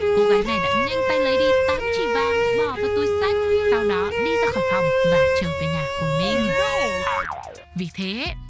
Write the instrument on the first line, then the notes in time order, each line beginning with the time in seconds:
violin
0.00 G#4
0.45 C#5
0.89 C5
1.78 A#4
2.75 G#4
4.10 A#4
4.52 C5
5.43 C#5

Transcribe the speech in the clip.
Cô gái này đã nhanh tay lấy đi 8 chỉ vàng bỏ vào túi sách sau đó đi ra khỏi phòng và trở về nhà của mình. Vì thế